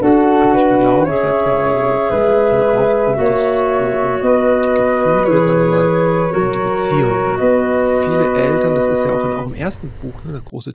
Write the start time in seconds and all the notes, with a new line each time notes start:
0.00 D4 F#4 A4 F#5
0.54 B4
1.04 C#4 G#4 C#5 E5
2.10 G#3 B4
3.15 A#3 F#4 C#5
4.19 B3 B4 D#5
5.25 E3 G#4 C#5
6.30 F#3 F#4 A#4
7.36 B3 B4 D#5